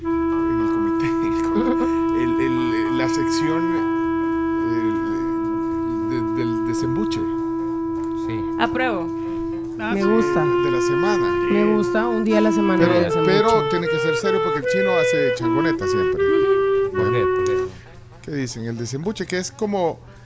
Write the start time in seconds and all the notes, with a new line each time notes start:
0.00 E4
9.99 F4
12.28 E4
13.06 A4
13.83 A#4
14.22 A4
14.62 B4
15.39 E4
15.77 F#4
16.15 G4
16.91 F#4